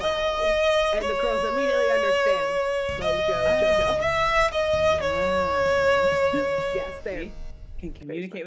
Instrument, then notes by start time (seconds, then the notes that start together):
violin
0.00 D#5
1.01 C#5
3.01 D#5
4.01 E5
4.51 D#5
5.00 C#5